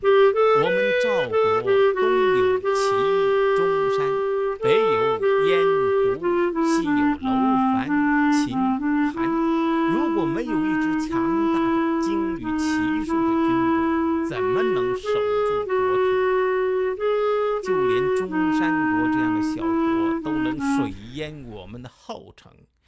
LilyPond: \new Staff \with { instrumentName = "clarinet" } { \time 4/4 \tempo 4 = 92 g'8 a'8 b'4 a'8 g'8 fis'4 | g'2. a'4 | g'4. f'8 e'8 d'8 c'4 | d'4 c'8 d'8 e'2 |
dis'4 e'2 dis'4 | e'2 fis'4 gis'4 | fis'2 gis'4 fis'4 | dis'2 e'4 dis'8 cis'8 | }